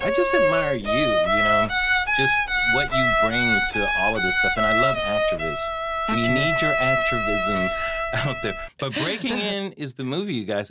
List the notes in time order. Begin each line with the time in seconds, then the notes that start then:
0.00 C#5
0.85 D#5
1.26 E5
1.69 F#5
2.06 G#5
2.47 F#5
2.91 E5
3.30 F#5
3.73 G#5
4.15 F#5
4.56 E5
4.94 D#5
5.38 E5